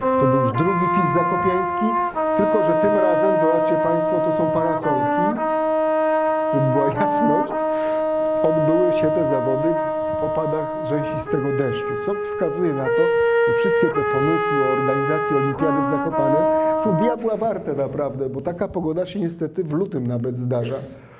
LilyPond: \new Staff \with { instrumentName = "trombone" } { \time 4/4 \tempo 4 = 112 c'4 f'2. | dis'1~ | dis'4 d'4 dis'2~ | dis'4 d'4 dis'2~ |
dis'1~ | dis'4 gis'2. | ais'2 gis'2~ | gis'4 cis'4 dis'2 | }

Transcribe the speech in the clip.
To był już drugi FIS zakopiański, tylko że tym razem, zobaczcie Państwo, to są parasolki, żeby była jasność, odbyły się te zawody w opadach rzęsistego deszczu, co wskazuje na to, że wszystkie te pomysły o organizacji olimpiady w Zakopanem są diabła warte naprawdę, bo taka pogoda się niestety w lutym nawet zdarza.